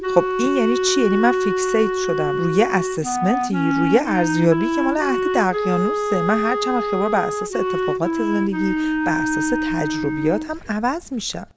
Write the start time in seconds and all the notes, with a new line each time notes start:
0.00 F#4
3.01 B3
3.50 C#4
4.02 D#4
4.47 E4
4.96 F#4
5.50 G#4
7.50 F#4
8.00 E4
8.50 D#4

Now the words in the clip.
خب این یعنی چی؟ یعنی من fixate شدم. روی assessment ی روی ارزیابی که مال عهد دقیانوسه من هر چند خب بر اساس اتفاقات زندگی بر اساس تجربیات هم عوض میشم.